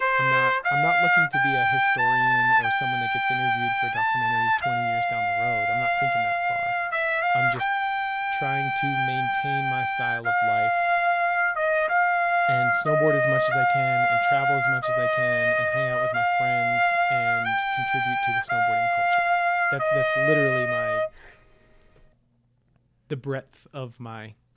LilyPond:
\new Staff \with { instrumentName = "trumpet" } { \time 4/4 \tempo 4 = 91 c''4 f''4 g''4 a''4 | g''2 a''4 f''4~ | f''2~ f''8 e''8 f''8 g''8~ | g''2.~ g''8 f''8~ |
f''4. dis''8 f''4. dis''8~ | dis''8 f''2 dis''4.~ | dis''8 f''2 g''4. | f''2 dis''2 | }